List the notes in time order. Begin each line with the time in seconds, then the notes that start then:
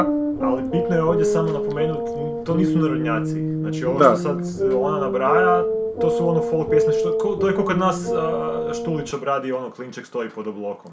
0.00 D4
0.39 C4
0.71 A#3
1.07 G#3
1.76 A#3
2.50 D#3
3.84 F3
4.58 G3
5.25 A3
5.97 A#3
6.67 A3
7.37 G3
7.70 F3
8.04 A#3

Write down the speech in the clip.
E, ali bitno je ovdje samo napomenuti, to nisu narodnjaci. Znači ovo Da. što sad ona nabraja, to su ono folk pjesme, što, to je kao kod nas Štulić obradi ono klinček stoji pod oblokom.